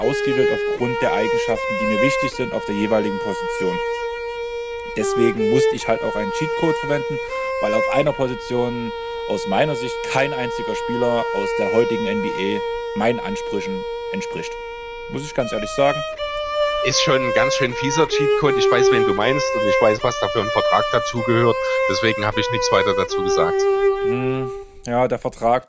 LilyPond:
\new Staff \with { instrumentName = "violin" } { \time 4/4 \tempo 4 = 78 gis'4 ais'4 c''4 ais'4~ | ais'2~ ais'8 g'8 a'8 ais'8~ | ais'4. c''4 ais'4.~ | ais'1~ |
ais'1 | dis''4 d''4 c''4 ais'8 gis'8 | g'4 c''4 d''4. c''8~ | c''4 b'4 g'2 | }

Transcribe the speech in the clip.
ausgewählt aufgrund der Eigenschaften, die mir wichtig sind auf der jeweiligen Position. Deswegen musste ich halt auch einen Cheatcode verwenden, weil auf einer Position aus meiner Sicht kein einziger Spieler aus der heutigen NBA meinen Ansprüchen entspricht. Muss ich ganz ehrlich sagen. Ist schon ein ganz schön fieser Cheatcode. Ich weiß, wen du meinst und ich weiß, was da für ein Vertrag dazugehört. Deswegen habe ich nichts weiter dazu gesagt. Hm, ja, der Vertrag,